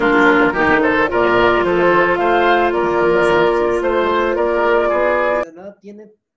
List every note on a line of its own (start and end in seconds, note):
0.00 0.53 A#3
0.00 0.53 D4
0.00 0.53 F4
0.00 0.80 A#4
0.53 1.07 D#3
0.53 1.07 D#4
0.53 0.80 G4
0.82 1.09 A4
0.82 1.09 C5
1.07 1.64 A#2
1.07 5.43 F4
1.07 1.65 A#4
1.07 1.64 D5
1.64 2.18 F3
1.64 2.19 A4
1.64 2.16 C5
2.16 2.71 A3
2.16 2.73 C5
2.16 2.70 F5
2.71 3.81 A#3
2.71 3.82 A#4
2.71 3.81 D5
3.81 4.36 A3
3.81 4.36 C5
3.81 4.35 C5
4.35 4.90 A#3
4.35 4.89 A#4
4.35 5.43 D5
4.89 5.43 B3
4.89 5.43 G#4